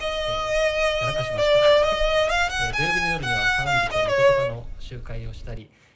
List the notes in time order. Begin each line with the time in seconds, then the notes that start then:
0.00 D#5
1.38 D5
1.83 D#5
2.29 F5
2.49 F#5
2.73 G#5
3.22 F#5
3.66 F5
3.91 D#5
4.08 C#5